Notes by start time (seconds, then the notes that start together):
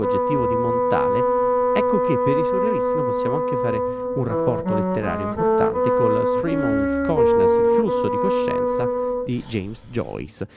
0.00 B3
4.27 E3
4.64 F#3
5.00 G#3
5.35 A3
5.72 B3
6.44 C#4
7.14 A#3
7.84 B3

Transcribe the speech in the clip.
oggettivo di Montale, Ecco che per i surrealisti non possiamo anche fare un rapporto letterario importante col Stream of Consciousness, il flusso di coscienza di James Joyce.